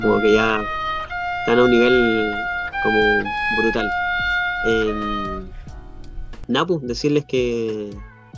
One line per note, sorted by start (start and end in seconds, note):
0.00 0.52 F5
0.52 1.06 D#5
1.09 2.71 F5
2.71 3.24 G5
3.24 3.78 G#5
3.78 4.86 F5
4.86 5.40 D#5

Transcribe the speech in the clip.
como que ya están a un nivel como brutal. Eh, Napu, decirles que,